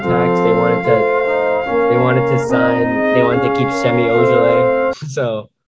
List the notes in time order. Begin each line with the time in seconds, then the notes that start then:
0.00 F3 C4 A4 F5
0.83 A3 F4 C5
1.25 D#4
1.64 A#3 C#4 A#4
2.48 C4 D#4 D#5
2.91 G#4
3.30 C#4 F5
3.71 A#4
4.14 A3 C4 C5